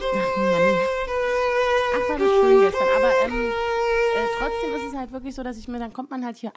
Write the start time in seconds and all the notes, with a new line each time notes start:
0.00 C5
1.07 B4
2.18 G4
2.73 C5
3.29 A#4